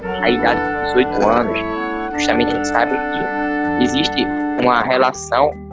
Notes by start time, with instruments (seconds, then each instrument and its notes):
0.00 bassoon F#3, oboe A4, clarinet A#4, flute F#5
0.18 clarinet D4
0.36 bassoon E3
0.71 bassoon D3
1.09 oboe B4
1.41 bassoon A3, clarinet E4, oboe C#5, flute E5
1.74 flute F#5
2.10 bassoon D4, clarinet D4, oboe A4